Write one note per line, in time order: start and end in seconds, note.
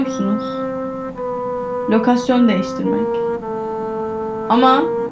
0.00 1.13 C4
1.14 2.27 B3
2.28 2.83 C4
2.83 3.39 A#3
3.40 4.53 A3
4.53 5.09 A#3